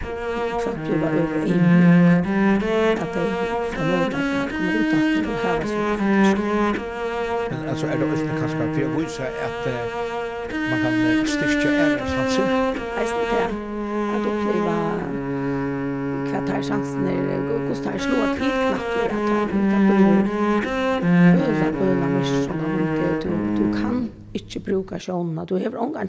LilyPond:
\new Staff \with { instrumentName = "cello" } { \time 4/4 \tempo 4 = 80 ais4 dis4 f4 g8 a8 | ais4 c'8 cis'8 dis'4 ais8 gis8 | g8 gis8 ais4 dis2 | ais2 dis'4 d'4 |
c'4 ais4 gis2 | cis1 | cis'8 c'8 ais8 gis8 g4 gis8 c'8 | f8 dis8 cis4 dis4 gis,4 | }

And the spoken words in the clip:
folk blir øyelig einbjuk at de får mulighet å komme ut etter og heve sine fotlisjån. Men alltså är det östne kanske för jag vill säga att uh, man kan styrka ära sanser. Eisen det att uppleva kvartar chanser kostar slå till knappt att ta ut att bli bulla bulla mer som den inte du, du kan inte bruka sjön du har ingen